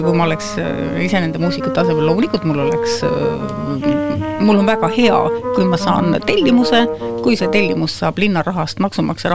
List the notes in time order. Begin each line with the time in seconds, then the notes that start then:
0.00 D#3
0.20 G#3
0.59 C#3
1.39 C#4
1.58 C4
1.77 A#3
2.19 G#3
2.59 A#3
2.99 B3
3.20 A#3
3.37 G#3
3.80 D4
4.18 D#4
4.58 A3
5.00 A#3
5.40 B3
5.78 G3
6.18 G#3
6.40 F3
6.58 D#3
6.98 A#2
7.38 D#3